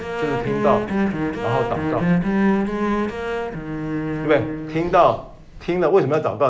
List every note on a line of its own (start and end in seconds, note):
0.00 0.44 A#3
0.44 0.88 G#3
0.89 1.11 G3
1.11 1.33 D#3
1.34 1.75 A#3
1.75 1.97 D#3
1.99 2.21 F3
2.23 2.66 G3
2.66 3.09 G#3
3.09 3.52 A#3
3.54 4.85 D#3